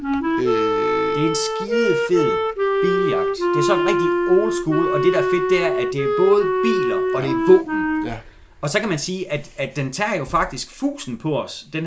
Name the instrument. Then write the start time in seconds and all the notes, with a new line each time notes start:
clarinet
0.00 C#4
0.20 E4
0.43 A4
1.67 A#4
2.12 A4
2.56 G4
3.37 F4
4.68 F#4
5.94 G#4
6.37 F#4
7.23 E4
7.64 D#4